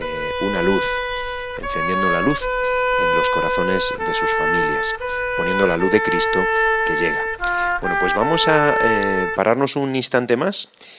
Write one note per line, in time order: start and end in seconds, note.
0.00 1.60 B4
1.62 2.40 C#5
2.40 3.98 B4
3.98 4.98 A4
5.00 5.78 B4
5.78 7.38 A4
7.38 7.78 F4
7.82 8.19 G4
8.19 9.39 A4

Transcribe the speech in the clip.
una luz, encendiendo la luz en los corazones de sus familias, poniendo la luz de Cristo que llega. Bueno, pues vamos a eh, pararnos un instante más